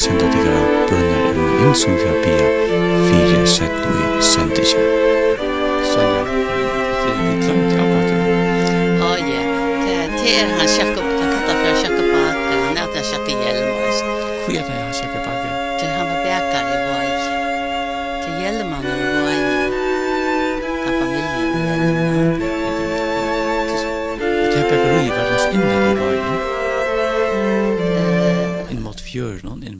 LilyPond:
<<
  \new Staff \with { instrumentName = "violin" } { \time 4/4 \tempo 4 = 67 a'4. b'8 c''4 d''4 | e''4 c''4 d''4 e''4~ | e''16 f''2. gis''8.~ | gis''16 fis''4 f''4 dis''4.~ dis''16~ |
dis''16 f''2.~ f''8.~ | f''4 fis''8 gis''8 a''4 gis''4~ | gis''4 a''2 f''4 | g''8 f''8 e''2 d''4 | }
  \new Staff \with { instrumentName = "violin" } { \time 4/4 e'4 a'8 g'8 a'2 | b'4 a'4 g'2 | a'2~ a'16 ais'4 c''8.~ | c''16 ais'4 gis'8 ais'8 c''4.~ c''16~ |
c''16 cis''2.~ cis''8.~ | cis''4 b'2.~ | b'4 cis''2 a'4 | d''8 b'8 c''2. | }
  \new Staff \with { instrumentName = "viola" } { \time 4/4 c'8 d'8 e'2 f'4 | e'2 d'4 c'4~ | c'2~ c'16 cis'4 dis'8.~ | dis'16 cis'8 dis'8 f'8 g'8 gis'4.~ gis'16~ |
gis'1~ | gis'4 fis'2 e'4~ | e'2. f'4 | g'2 a'2 | }
  \new Staff \with { instrumentName = "cello" } { \time 4/4 a8 b8 c'8 b8 a4 f4 | gis4 a4 b4 c'4 | f2~ f16 ais4 gis8.~ | gis16 ais8 c'8 cis'4 gis4.~ gis16~ |
gis16 cis'2.~ cis'8.~ | cis'4 d'4 dis'4 e'4 | e4 a2 d'8 c'8 | b8 g8 c'8 ais8 a8 g8 f4 | }
>>